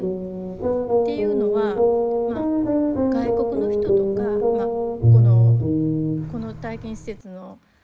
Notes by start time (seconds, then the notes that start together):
0.00 F#3
0.62 B3
0.87 A#3
1.16 G#3
1.76 A#3
2.35 D#4
2.65 D4
2.95 C4
3.25 A#3
3.55 G#3
3.87 G3
4.15 G#3
4.41 A#3
5.02 A#2
5.60 D#3